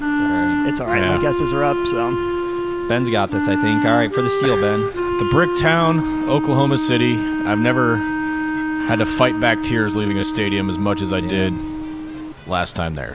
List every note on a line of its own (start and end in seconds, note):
0.00 0.82 D4
0.84 3.28 F4
3.28 4.10 D4
4.10 4.92 G4
4.93 5.75 F4
5.75 12.32 D#4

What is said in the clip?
it's all right. It's all right. Yeah. My guesses are up. So Ben's got this, I think. All right, for the steal, Ben. The brick town, Oklahoma City. I've never had to fight back tears leaving a stadium as much as I did last time there.